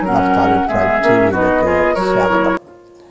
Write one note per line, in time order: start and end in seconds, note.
0.00 0.64 F#3
0.00 0.68 C#4
0.00 0.67 A#4
0.00 0.68 F#5
0.67 1.01 G#3
0.67 1.00 B3
0.67 1.31 G#4
0.67 1.31 E5
1.00 1.32 A#3
1.00 1.32 C#4
1.31 1.96 B3
1.31 1.63 D#4
1.31 1.63 F#4
1.31 1.95 D#5
1.63 1.95 F4
1.63 1.94 G#4
1.94 2.57 F#3
1.94 2.27 F#4
1.94 2.57 A#4
1.94 2.57 C#5
2.27 2.57 E4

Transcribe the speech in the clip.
നഫ്താലി ട്രൈബ് ടി വിയിലേക്ക് സ്വാഗതം.